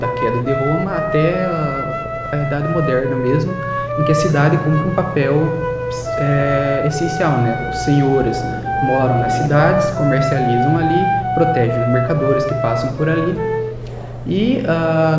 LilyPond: \new Staff \with { instrumentName = "flute" } { \time 4/4 \tempo 4 = 139 b'4 e''4 dis''4 e''4~ | e''2 dis''4 b'4 | cis''4 d''4 cis''2 | b'2 e''2 |
fis''1 | g''4 fis''4 d''4 e''4 | fis''4 g''4 fis''4 e''4 | d''4 e''4 cis''4 a'4 | }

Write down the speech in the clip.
da queda de Roma até a, a Idade Moderna mesmo, em que a cidade cumpre um papel é, essencial. Né? Os senhores moram nas cidades, comercializam ali, protegem os mercadores que passam por ali. E uh,